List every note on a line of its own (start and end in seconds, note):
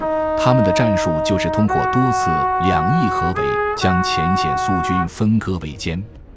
0.00 1.68 D#4
1.68 3.35 F#4
3.35 3.77 G#4
3.80 5.07 F#4